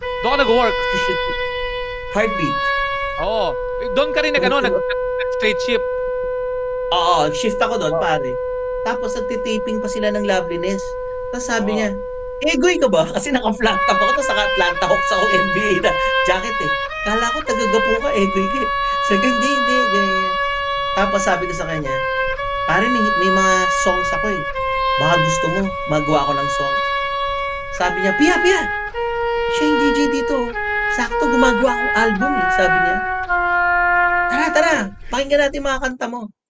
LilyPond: \new Staff \with { instrumentName = "oboe" } { \time 4/4 \tempo 4 = 55 b'2 cis''4 b'4~ | b'1~ | b'1~ | b'8 cis''8 c''8 cis''4 c''8 cis''8 dis''8 |
c''8 cis''2.~ cis''8 | c''8 cis''2 c''4 cis''8~ | cis''4. gis'4 ais'4. | gis'8 ais'8 gis'8 fis'4 f'4. | }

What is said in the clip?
Doon ka nag-work. Nagsushoot. Heartbeat. Oo. Eh, Doon ka rin nag, ano, nag, nag straight ship. Oo, shift ako doon, Oo. pare. Tapos nagtitaping pa sila ng loveliness. Tapos sabi Oo. niya, Egoy ka ba? Kasi naka-flat top ako, tapos naka-Atlanta Hawks ako NBA na jacket eh. Kala ko tagagapo ka, egoy ka eh. Sabi ko, hindi, hindi, ganyan. Tapos sabi ko sa kanya, pare may, may mga songs ako eh. Baka gusto mo, magawa ako ng songs. Sabi niya, Pia, Pia, siya yung DJ dito. Sakto, gumagawa akong album eh, sabi niya. Tara, tara, pakinggan natin mga kanta mo.